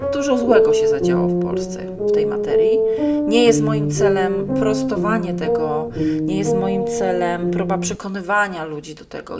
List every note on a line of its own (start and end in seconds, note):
0.00 0.46 C#4
0.49 0.98 A3
1.00 1.50 F3
1.50 1.98 F#3
1.98 2.48 G#3
2.48 2.97 A3
2.97 3.46 D4
3.46 3.95 D3
3.97 4.47 G3
4.48 4.95 C4
4.95 5.42 F3
5.42 5.92 A#3
5.95 6.43 D#3
6.43 7.40 A#3
7.40 7.90 F3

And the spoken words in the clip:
Dużo złego się zadziało w Polsce w tej materii. Nie jest moim celem prostowanie tego, nie jest moim celem próba przekonywania ludzi do tego.